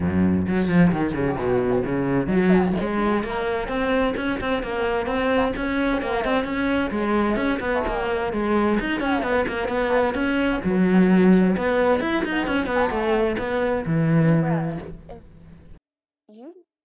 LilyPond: \new Staff \with { instrumentName = "cello" } { \time 4/4 \tempo 4 = 130 fis,4 fis8 f8 dis8 cis8 b,4 | cis4 fis4 gis4 ais4 | c'4 cis'8 c'8 ais4 c'4 | cis'4 ais8 c'8 cis'4 gis4 |
cis'8 b8 ais4 gis4 dis'8 cis'8 | b8 ais8 b4 cis'4 fis4~ | fis4 b4 e'8 dis'8 cis'8 b8 | a4 b4 e2 | }